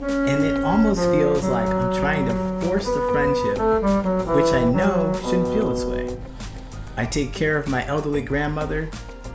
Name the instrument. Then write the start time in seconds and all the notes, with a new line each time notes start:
bassoon
0.00 C#4
0.95 F3
1.40 F#3
2.83 B3
3.57 A3
3.81 G3
4.03 F#3
4.25 E3
4.73 F#3
5.21 B2